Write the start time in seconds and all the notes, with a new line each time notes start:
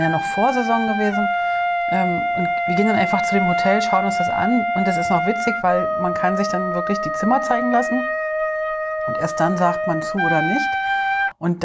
0.00 G5
1.12 F5
5.67 D#5
10.17 G5